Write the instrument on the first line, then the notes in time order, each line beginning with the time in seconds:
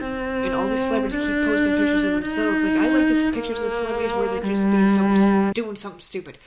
cello
0.00 C4
1.11 D4
2.22 D#4
3.33 A#3
4.42 G3